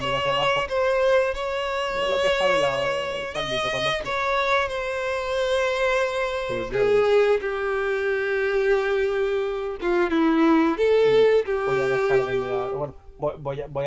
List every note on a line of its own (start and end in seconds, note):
0.00 0.67 C#5
0.68 1.34 C5
1.34 3.34 C#5
3.34 4.01 D#5
4.05 4.68 C#5
4.68 6.70 C5
6.73 7.40 G#4
7.41 9.77 G4
9.81 10.10 F4
10.10 10.77 E4
10.77 11.45 A4
11.45 12.80 G4